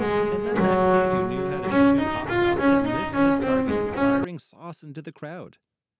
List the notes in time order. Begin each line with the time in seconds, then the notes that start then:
0.00 G#3
0.59 F#3
1.70 C#4
1.97 D#4
2.28 F4
2.58 C#4
2.85 D#4
3.13 C#4
3.41 C4
3.68 G#3
3.94 C#4